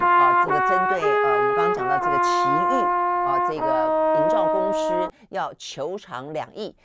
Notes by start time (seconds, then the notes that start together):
0.00 F4
0.49 F#4
1.01 G#4
1.78 F#4
2.02 F4
3.59 D#4